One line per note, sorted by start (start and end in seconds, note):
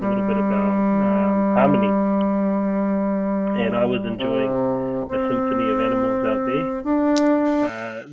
0.00 4.17 G3
4.17 5.05 C3
5.08 6.83 C4
6.83 7.70 D4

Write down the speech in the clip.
a little bit about um, harmony, and I was enjoying a symphony of animals out there, uh,